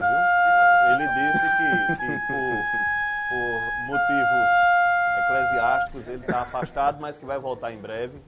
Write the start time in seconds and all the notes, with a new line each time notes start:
0.00 F5
0.98 G5
1.97 G#5
3.91 F5